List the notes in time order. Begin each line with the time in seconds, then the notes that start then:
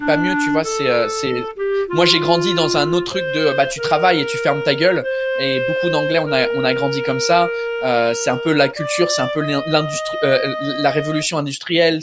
0.00 D4
0.62 A4
1.56 G4
1.87 F4
3.11 C5
3.76 A#4
5.01 C5
6.25 A#4
8.75 D5
9.37 D#5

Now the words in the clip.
pas mieux. Tu vois, c'est c'est moi, j'ai grandi dans un autre truc de bah tu travailles et tu fermes ta gueule. Et beaucoup d'anglais, on a on a grandi comme ça. Euh, c'est un peu la culture, c'est un peu l'industrie, euh, la révolution industrielle.